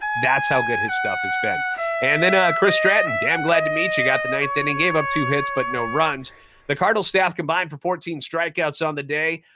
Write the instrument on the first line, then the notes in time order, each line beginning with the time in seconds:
trumpet
0.00 G#5
0.88 F#5
1.77 E5
2.63 D#5
3.07 E5
3.28 F#5
3.52 D#5
4.40 C#5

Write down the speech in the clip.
That's how good his stuff has been. And then uh, Chris Stratton, damn glad to meet you. Got the ninth inning, gave up two hits, but no runs. The Cardinal staff combined for 14 strikeouts on the day.